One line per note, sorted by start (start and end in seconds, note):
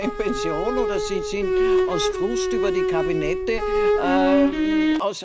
0.01 1.42 G#4
1.42 1.89 F#4
1.90 2.13 G#4
2.13 3.56 F#4
3.57 4.03 G#4
4.03 4.51 C#4
4.52 5.00 D#4